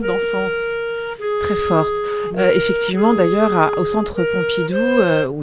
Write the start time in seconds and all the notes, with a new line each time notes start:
0.00 A#4
1.18 G#4
2.34 A#4
2.94 G#4
4.14 A#4
4.70 C5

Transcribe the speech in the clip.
d'enfance très forte. Mm. Euh, effectivement, d'ailleurs, au centre Pompidou, euh, où